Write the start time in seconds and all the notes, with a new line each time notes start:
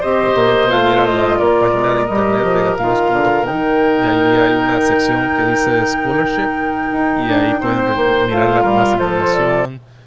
0.00 C4 G4 C5 D#5
0.35 A#3
0.69 A3 F4 F5
1.05 D#5
1.38 A#3 A#4 D5
1.72 G#3
2.05 G3 G4 D#5
2.42 F3
2.76 D#3 F4 F5
3.11 D3
3.43 D#3 D#4 G5
6.92 D#4
7.27 D4
7.60 C4 C5
7.96 A#3
8.28 A3 F4 F5
8.61 G3 A#4
8.98 F3 A4 C5
9.33 D5